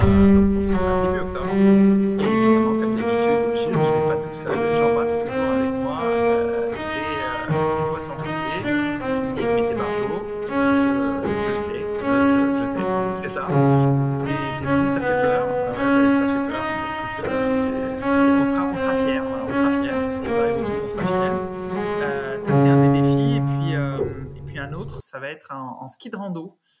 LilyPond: \new Staff \with { instrumentName = "double bass" } { \time 4/4 \tempo 4 = 80 g4 fis4 g4 a4 | ais4 dis4 ais4 c'4 | ais4 dis'4 dis4 dis'8 d'8 | c'8 ais8 gis4 cis'4 gis4 |
cis'4 fis4 cis4 dis'8 cis'8 | b4 cis'4 dis'4 c'4 | cis'4 c'4 cis'8 c'8 ais8 gis8 | fis4 gis4 cis2 | }